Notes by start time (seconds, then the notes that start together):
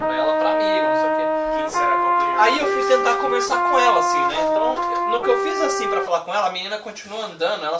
0.00 D#4
1.73 F4
2.61 G4
3.49 F4
4.33 D#4
4.75 F4
5.22 G4